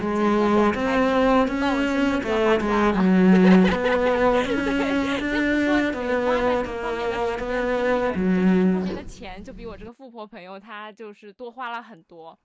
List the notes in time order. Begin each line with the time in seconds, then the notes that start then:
0.00 G#3
0.74 C4
1.47 C#4
2.23 A3
2.61 G#3
2.94 F#3
3.71 B3
4.44 C#4
5.19 D4
5.93 B3
6.65 A#3
7.39 B3
8.15 F#3